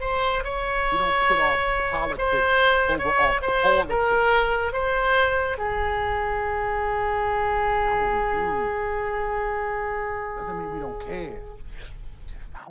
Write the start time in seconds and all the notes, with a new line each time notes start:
0.00 C5
0.44 C#5
2.17 C5
2.98 C#5
3.41 C5
3.88 A#4
4.72 C5
5.58 G#4